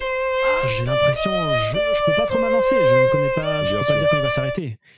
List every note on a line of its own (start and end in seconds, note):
0.00 0.86 C5
0.86 1.15 D5
1.15 1.72 D#5
1.74 2.29 D5
2.29 3.43 C5
3.43 4.57 D5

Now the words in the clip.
ah, j'ai l'impression, je, je peux pas trop m'avancer. Je ne connais pas, je Bien peux pas dire quand il va s'arrêter.